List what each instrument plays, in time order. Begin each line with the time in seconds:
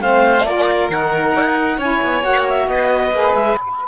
0.00 cello A3, saxophone C4, violin C5, clarinet F5
0.43 cello A#3, saxophone F4, violin A#4, clarinet D5
0.89 cello D#3, saxophone D#4, clarinet F#5
1.34 cello D#4
1.76 cello C#4, saxophone E4, violin C#5, clarinet G#5
2.01 cello B3
2.21 cello A#3, saxophone F#4, clarinet F#5
2.48 clarinet E5
2.67 cello B3, violin B4, clarinet D#5
3.11 cello A#3, saxophone G#4
3.34 cello G#3, clarinet E5